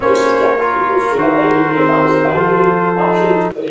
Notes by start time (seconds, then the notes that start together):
0.00 A#3 C#4 C5 C#5
0.58 F4 A#4
1.16 D#3 F#4 C5
1.75 C4
2.34 F3 F4 A4
2.98 D#4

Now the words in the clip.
to subject pupils to that. I would agree if that was a binary option, but